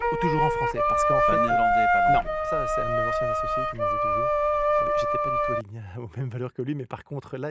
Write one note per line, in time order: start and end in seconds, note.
0.00 0.73 A#4
0.75 1.47 D5
1.47 2.22 F5
2.24 3.74 D#5
3.77 5.61 D5